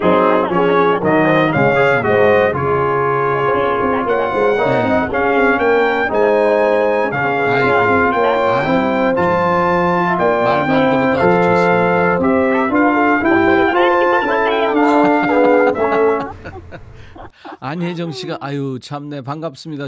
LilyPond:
<<
  \new Staff \with { instrumentName = "trumpet" } { \time 4/4 \tempo 4 = 118 gis'4 cis''4 dis''4 f''4 | dis''4 cis''2. | fis''2 f''4 g''4 | gis''2 f''2 |
g''2 a''2 | g''2 f''2 | e''4 f''4 g''4 a''4~ | a''8 g''8 f''2 e''4 | }
  \new Staff \with { instrumentName = "horn" } { \time 4/4 dis'4 gis'4 ais'8 c''8 cis''4 | c''4 gis'2. | cis''8 c''8 cis''8 dis''8 gis'4 ais'4 | c''2 gis'2 |
cis''4 c''2~ c''8. e''16 | d''4 c''2.~ | c''4 b'8 a'8 g'4 c''4 | a'2 gis'4 a'4 | }
  \new Staff \with { instrumentName = "trombone" } { \time 4/4 c'4 cis'4 fis4 gis8 gis'8 | fis'4 f'2.~ | f'4 dis'4 cis'2 | dis'2 cis'4 f'4~ |
f'4 e'4 f'2~ | f'4 e'4 a'2 | g'4 f'4 e'4 f'4 | e'4 d'4 b4 cis'4 | }
  \new Staff \with { instrumentName = "tuba" } { \time 4/4 fis4 f4 dis4 cis4 | gis4 cis2 cis'8 c'8 | ais8 gis8 ais8 c'8 cis'8 c'8 ais4 | gis2 cis4 cis'8 c'8 |
ais4 c'4 f2 | ais4 c'4 f2 | c'4 d'4 e'4 f'4 | cis'4 d'2 a4 | }
>>